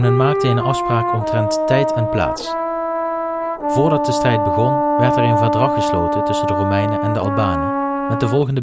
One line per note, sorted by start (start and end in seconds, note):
0.00 0.58 G4
0.58 1.18 F4
1.19 2.39 D#4
2.39 3.59 E4
3.59 7.19 D4
7.21 8.41 C#4